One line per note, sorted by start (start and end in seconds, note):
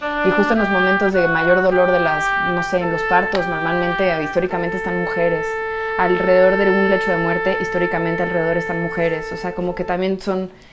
0.00 0.56 D4
0.56 1.12 G4
1.13 1.69 F#4
1.69 2.80 G4
2.80 3.36 A4
3.36 4.49 G4
4.49 9.96 A4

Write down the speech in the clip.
Y justo en los momentos de mayor dolor de las, no sé, en los partos, normalmente, eh, históricamente están mujeres. Alrededor de un lecho de muerte, históricamente alrededor están mujeres. O sea, como que también son,